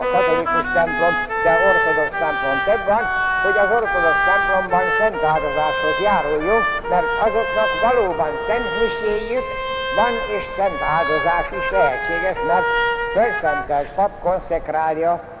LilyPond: \new Staff \with { instrumentName = "oboe" } { \time 4/4 \tempo 4 = 141 b4 e'8 fis'8 gis'4 a'4~ | a'4 g'2 fis'4~ | fis'4 g'2 a'4 | ais'8 c''2~ c''8 d''4 |
ais'4 c''2 ais'4~ | ais'2 c''2~ | c''4 cis''2 c''8 ais'8 | gis'4 ais'2 gis'8 fis'8 | }